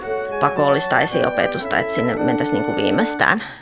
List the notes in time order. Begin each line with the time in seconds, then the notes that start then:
0.00 A3 F#4 C#5 F#5
0.28 G#3 G#5
0.53 F#3 A5
1.09 B3 D5 G5
1.36 G4
1.59 C#4 E4 A4 E5
2.15 D4 F#5